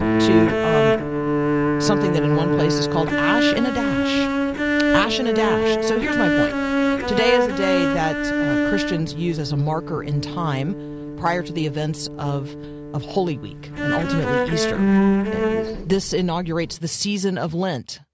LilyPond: \new Staff \with { instrumentName = "cello" } { \time 4/4 \tempo 4 = 122 a,4 a4 d2~ | d2~ d16 d'4 cis'8.~ | cis'4~ cis'16 d'4 a4.~ a16~ | a16 d'4 cis'4 b4 cis'8.~ |
cis'16 d'2 d4.~ d16~ | d1~ | d1 | d'8 cis'8 b8 a8 g4 a4 | }